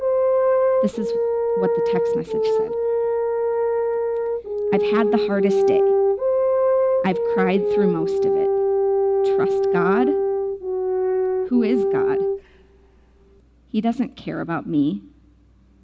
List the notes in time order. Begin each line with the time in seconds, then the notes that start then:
0.00 C5
0.93 A#4
2.27 A4
2.67 A#4
4.44 G#4
5.31 G4
6.18 C5
7.10 A#4
7.51 G#4
7.95 G4
10.60 F#4
11.51 G4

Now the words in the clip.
This is what the text message said I've had the hardest day. I've cried through most of it. Trust God. Who is God? He doesn't care about me.